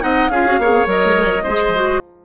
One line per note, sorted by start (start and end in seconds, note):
0.00 0.29 C4
0.00 0.29 D#4
0.00 0.31 D#5
0.00 0.29 F#5
0.29 0.58 C#4
0.29 0.46 F4
0.29 0.59 G#4
0.29 0.86 F5
0.46 0.60 F#4
0.58 0.86 A#3
0.58 0.86 G#4
0.58 1.43 C#5
0.86 1.43 F#3
0.86 1.43 A#4
0.86 2.00 D#5
1.43 2.00 G#3
1.43 1.75 G#4
1.43 2.00 C5
1.75 2.00 F#4